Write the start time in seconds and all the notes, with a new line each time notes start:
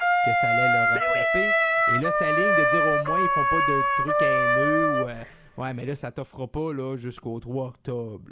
0.00 F5
0.99 E5
2.03 D5
3.06 C#5
4.07 D5